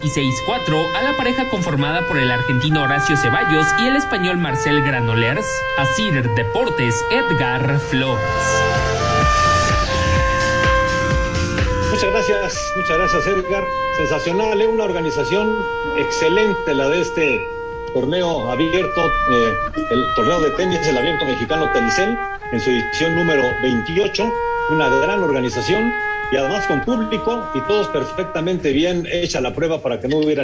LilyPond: \new Staff \with { instrumentName = "oboe" } { \time 4/4 \tempo 4 = 67 c''2 b'4 g'4~ | g'4 a'8 ais'8 c''4 ais'4~ | ais'4 c''4 d''4 c''4~ | c''4 b'4 d''4 c''4 |
ais'1~ | ais'8 c''8 d''4 dis''4 gis'4 | g'4 gis'2 ais'4~ | ais'8 gis'4 g'8 dis'2 | }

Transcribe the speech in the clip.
y 6-4 a la pareja conformada por el argentino Horacio Ceballos y el español Marcel Granoller Así Deportes, Edgar Flores. Muchas gracias, muchas gracias Edgar. Sensacional, ¿eh? una organización excelente la de este torneo abierto, eh, el torneo de tenis, el abierto mexicano Telcel, en su edición número 28, una gran organización y además con público y todos perfectamente bien hecha la prueba para que no hubiera